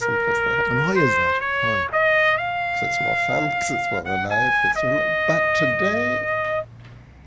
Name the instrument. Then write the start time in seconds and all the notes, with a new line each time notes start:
trumpet
0.00 A#4
0.95 C5
1.40 C#5
1.92 D#5
2.37 F5
4.05 F#5
4.29 G#5
4.75 D#5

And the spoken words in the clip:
simple as that. And why is that? Why? Because it's more fun, because it's more alive. It's, but today,